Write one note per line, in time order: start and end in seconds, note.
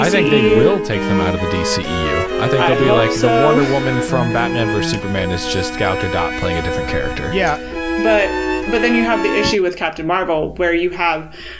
0.00 0.91 G#3
0.00 0.88 B3
0.00 0.89 D#4
0.00 0.89 G#4
0.89 1.37 G3
0.89 1.35 D#4
0.89 1.35 A#4
0.89 1.80 D#5
1.38 1.84 G#3
1.38 1.83 G#4
1.38 1.83 B4
1.82 2.29 A#3
1.82 2.74 F#4
1.82 2.28 C#5
1.82 2.04 F#5
2.04 2.27 E5
2.27 2.74 C4
2.27 3.20 G#4
2.27 2.70 D#5
2.70 2.94 C#4
2.70 3.61 E4
2.70 3.16 C#5
2.94 3.16 B3
3.18 3.62 A#3
3.18 3.65 C#5
3.18 4.09 F#5
3.61 4.08 B3
3.61 4.07 D#4
3.61 9.08 B4
4.08 4.30 E3
4.08 4.99 E4
4.08 5.01 G#5
4.32 4.53 F#3
4.53 4.76 G#3
4.78 4.98 E3
4.98 7.71 B3
4.98 7.73 D#4
4.98 7.73 F#5
7.73 8.17 E4
7.73 8.18 E4
7.73 8.18 G#5
8.17 8.64 D#4
8.17 8.63 F#4
8.17 8.62 A5
8.62 9.55 E4
8.62 9.09 E4
8.62 9.07 G#5
9.08 9.55 C#4
9.08 9.54 C#5
9.08 9.55 A5